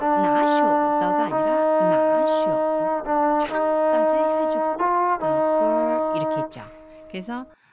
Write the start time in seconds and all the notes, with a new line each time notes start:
0.00 D4
1.30 D#4
3.05 D4
3.49 D#4
4.78 F4
5.20 D#4